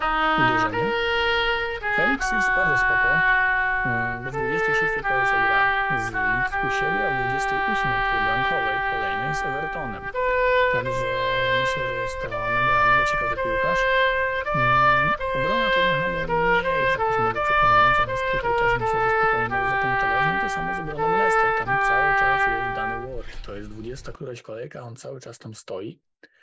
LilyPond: \new Staff \with { instrumentName = "oboe" } { \time 4/4 \tempo 4 = 83 dis'4 ais'4. gis'8 fis'4~ | fis'2 a'4 g'4~ | g'8 fis'8 g'2.~ | g'2 b'4 c''4~ |
c''4 d''4. c''4. | d''4 c''4. ais'8 c''8 a'8 | d''4 c''8 ais'8 a'4 g'4~ | g'4 a'4 g'2 | }